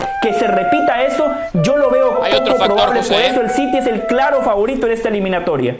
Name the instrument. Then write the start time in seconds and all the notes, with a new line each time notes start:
flute
0.00 G5
0.28 F5
0.88 E5
1.54 D5
2.13 E5
2.75 G5
3.07 F#5
3.96 E5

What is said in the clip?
Que se repita eso, yo lo veo poco probable, por eso el City es el claro favorito en esta eliminatoria.